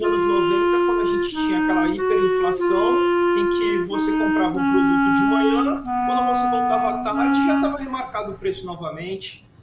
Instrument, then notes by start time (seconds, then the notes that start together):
clarinet
0.00 F4
1.31 D#4
1.94 F#4
2.57 F4
3.89 D#4
4.52 C#4
5.82 B3
7.09 C#4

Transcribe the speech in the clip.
anos 90, quando a gente tinha aquela hiperinflação, em que você comprava um produto de manhã, quando você voltava à tarde, já estava remarcado o preço novamente